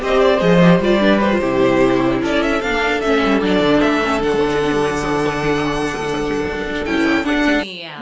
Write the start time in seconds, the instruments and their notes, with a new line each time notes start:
0.00 cello C4, viola G4, violin C5 D#5
0.20 violin D5
0.39 cello F3, viola G#4, violin D#5
0.62 viola G4
0.79 cello G3, viola F4, violin D5
0.99 viola D4, violin B4
1.20 viola G4, violin C5
1.31 viola F4
1.40 cello C3, viola E4, violin G4
2.21 cello C#4, violin A4 D5
2.42 violin E5
2.61 cello D4, viola D4, violin F5
3.00 cello A3, viola C#4, violin E5
3.25 cello G3
3.41 cello F#3, viola D4, violin D5
3.60 cello D3
3.80 cello A3, violin E5
4.03 viola C#4
4.21 cello D3, viola D4, violin F#5
6.47 cello D4
6.85 cello C#4, viola E4, violin G5
7.24 cello D4, viola D4, violin F#5